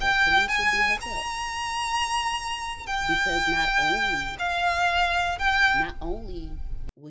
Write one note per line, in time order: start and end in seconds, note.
0.00 0.48 G5
0.48 0.98 G#5
1.00 2.86 A#5
2.86 4.36 G5
4.38 5.38 F5
5.38 5.88 G5